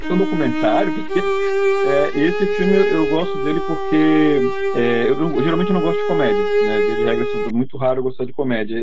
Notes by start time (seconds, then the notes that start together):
0.01 D#4
1.08 G4
2.12 G#4
3.21 G4
5.34 G#4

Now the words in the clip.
É um documentário, o que que é? Esse filme eu, gosto dele porque é, eu, geralmente não gosto de comédia, né? Via de regra, assim, é muito raro eu gostar de comédia.